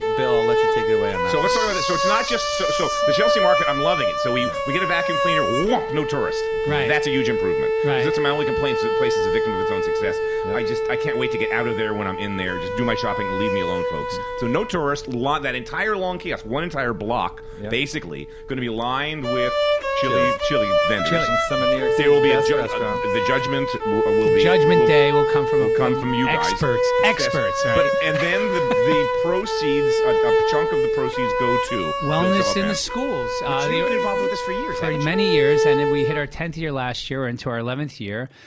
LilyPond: \new Staff \with { instrumentName = "violin" } { \time 4/4 \tempo 4 = 53 a'4 b'8 cis''8 d''2 | cis''4 a'2.~ | a'2. b'4~ | b'4 a'2.~ |
a'4 d''8 cis''8 d''8 e''8 d''16 a'8. | b'4 a'2 ais'8 b'8 | cis''4 b'4 a'4. b'8 | cis''4 b'2 a'4 | }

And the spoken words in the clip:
Bill, I'll let you take it away on that. So let's talk about this. So it's not just so, so the Chelsea market. I'm loving it. So we we get a vacuum cleaner. whoop, no tourists. Right. That's a huge improvement. Right. That's my only complaint. is The place is a victim of its own success. Yep. I just I can't wait to get out of there when I'm in there. Just do my shopping and leave me alone, folks. So no tourist. Lo- that entire long kiosk, one entire block, Yep. basically going to be lined with. Chili, chili, vendors. Chili. Some, some of New York There will City's be a best ju- uh, restaurant. the judgment w- will be Judgment will- Day will come from will come from you guys, experts, experts, But- right? and then the the proceeds, a, a chunk of the proceeds go to Wellness in the schools. Which Uh, you've the- been involved with this for years, for haven't you? many years, and then we hit our tenth year last year, into our eleventh year.